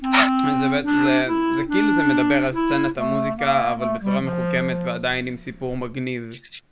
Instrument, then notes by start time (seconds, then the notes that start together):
clarinet
0.00 C4
0.82 D4
1.25 E4
1.66 D4
2.51 E4
2.95 A3
3.36 A#3
3.77 A3
4.01 G3
4.20 F3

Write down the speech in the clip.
זה, זה, זה כאילו זה מדבר על סצנת המוזיקה, אבל בצורה מחוכמת ועדיין עם סיפור מגניב